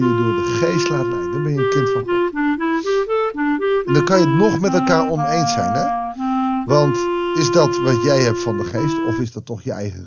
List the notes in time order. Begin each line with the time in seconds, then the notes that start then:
0.00 F4
1.54 G4
2.04 F4
2.32 D4
2.57 E4
2.83 G4
3.06 A4
3.34 D4
3.59 G4
3.85 F4
4.09 E4
4.62 C4
5.14 A#3
6.15 C4
6.66 F4
8.72 E4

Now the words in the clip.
je door de geest laat leiden. Dan ben je een kind van God. En dan kan je het nog met elkaar oneens zijn, hè? Want is dat wat jij hebt van de geest, of is dat toch je eigen